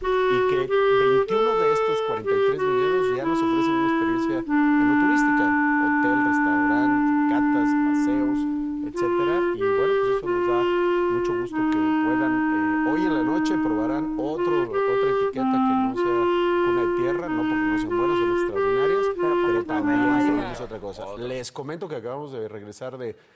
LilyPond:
\new Staff \with { instrumentName = "clarinet" } { \time 4/4 \tempo 4 = 94 fis'4 g'4 a'4. g'8 | fis'4 e'2 d'4~ | d'1~ | d'2 f'4 g'4 |
f'2 dis'2~ | dis'2~ dis'8 f'8 g'4 | c'4 f'2 dis'4 | f'4 g'4 f'8. dis'16 d'4 | }